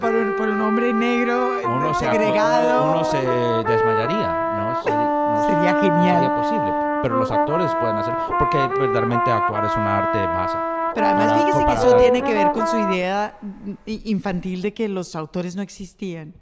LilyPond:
\new Staff \with { instrumentName = "trombone" } { \time 4/4 \tempo 4 = 148 g'1 | f'4 dis'2. | e'4 a'4 e'2 | d'1~ |
d'4. c'8 d'8 e'4.~ | e'8 f'4 g'4 f'4 e'8~ | e'2. d'4~ | d'4 b4 cis'8 d'8 e'4 | }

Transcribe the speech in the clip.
Por un, por un hombre negro uno se, segregado. uno, uno se desmayaría, ¿no? Sería no genial. sería posible. Pero los actores pueden hacer, porque verdaderamente actuar es una arte basa. Pero además Para- fíjese que eso tiene que ver con su idea infantil de que los autores no existían.